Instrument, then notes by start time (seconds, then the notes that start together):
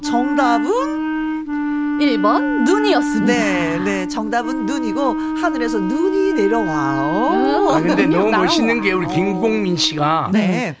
clarinet
0.00 D4
0.72 D#4
1.44 D4
4.37 D#4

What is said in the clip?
정답은? 1번 눈이었습니다. 네, 네. 정답은 눈이고 하늘에서 눈이 내려와요. 음, 아 근데 너무 멋있는 게 우리 어. 김공민 씨가 네.